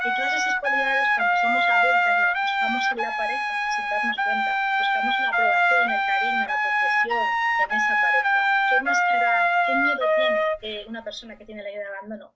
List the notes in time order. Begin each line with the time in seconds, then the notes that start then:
0.00 F#5
0.63 G#5
1.19 F5
2.34 G5
2.97 G#5
4.17 G5
5.32 F5
5.88 G5
6.47 G#5
7.09 A#5
7.69 G#5
8.23 G5
8.85 F5
10.00 D#5